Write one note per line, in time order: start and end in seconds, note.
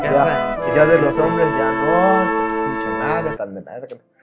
0.00 0.55 G#3
0.00 0.58 B3
0.00 0.56 B4
0.00 0.56 E5
0.55 1.11 E3
0.55 3.37 E4
0.55 1.14 G#4
0.55 1.12 D5
1.14 2.81 A3
1.14 3.37 A4
1.14 3.37 C#5
2.81 3.37 A2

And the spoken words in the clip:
¿Qué Ya, ya de los hombres ya no. Que su pinche madre, tan de madre.